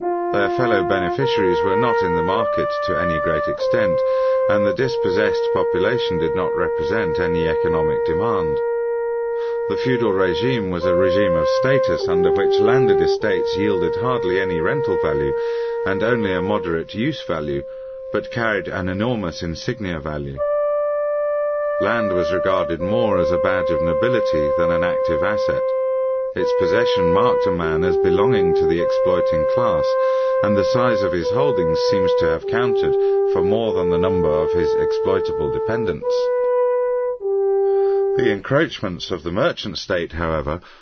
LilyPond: \new Staff \with { instrumentName = "horn" } { \time 4/4 \tempo 4 = 50 f'4 ais'4 d''4 c''4 | ais'1~ | ais'4 c''4 g'4 ais'4~ | ais'2 c''2~ |
c''4 d''2 c''4~ | c''2 b'4 g'4 | c''2 b'4 g'4 | a'2 b'4 g'4 | }